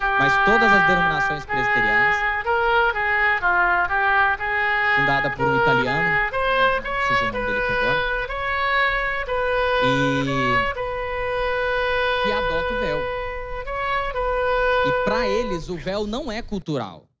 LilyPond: \new Staff \with { instrumentName = "oboe" } { \time 4/4 \tempo 4 = 123 g'2. gis'4~ | gis'4 ais'4 gis'4 f'4 | g'4 gis'2 ais'4 | gis'4 c''4 cis''4 b'4~ |
b'4 cis''2 b'4~ | b'4 cis''4 b'2~ | b'1 | cis''4 b'2. | }